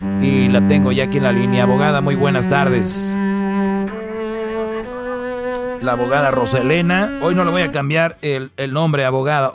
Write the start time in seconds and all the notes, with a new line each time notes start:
0.00 G2
0.98 G3
1.94 F#3
2.90 G3
3.89 A3
4.84 B3
5.81 C4
6.78 C#4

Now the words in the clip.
y la tengo ya aquí en la línea. Abogada, muy buenas tardes. La abogada Rosa Hoy no le voy a cambiar el, el nombre, abogada.